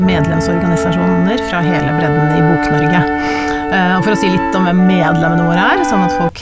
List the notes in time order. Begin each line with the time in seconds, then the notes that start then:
0.00 A3 C#4 A4 E5
1.57 D3 D4 F#5
3.92 C#4 E4 A5
4.72 D4 F#5
5.50 B3 B4 G5